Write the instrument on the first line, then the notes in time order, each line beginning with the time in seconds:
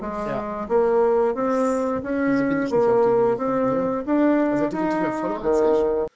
bassoon
0.00 G#3
0.68 A#3
1.34 C4
2.03 C#4
2.70 A#3
3.37 C4
4.05 D4
4.72 D#4
5.42 D#3